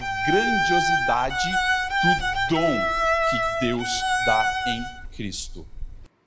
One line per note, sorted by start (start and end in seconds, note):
0.00 1.26 G5
1.29 1.89 F#5
1.89 2.20 G5
2.20 2.34 F#5
2.34 2.50 G5
2.55 3.78 E5
3.78 5.04 F#5